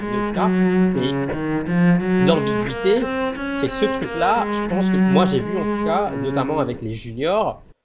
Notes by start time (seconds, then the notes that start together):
0.00 G#3
0.35 F#3
0.94 C#3
1.32 D#3
1.67 F3
2.00 F#3
2.33 G#3
2.68 A#3
3.01 C4
3.36 C#4
3.68 C4
4.04 A#3
4.35 G#3
4.71 F#3
5.39 G#3
6.05 C#3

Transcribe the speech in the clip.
finaux etc mais l'ambiguïté c'est ce truc-là, je pense que moi j'ai vu en tout cas, notamment avec les juniors,